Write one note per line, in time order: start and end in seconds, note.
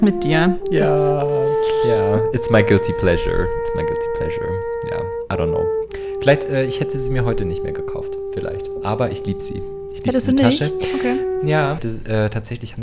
0.00 0.59 F4
0.60 1.18 G4
1.18 2.35 A4
2.35 5.29 A#4
5.30 5.88 A4
5.88 10.58 G4
10.58 11.75 F#4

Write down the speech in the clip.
mit dir. Ja, ja, it's my guilty pleasure. It's my guilty pleasure. Ja, I don't know. Vielleicht, äh, ich hätte sie mir heute nicht mehr gekauft, vielleicht. Aber ich liebe sie. Ich liebe diese Tasche. Okay. Ja, das, äh, tatsächlich haben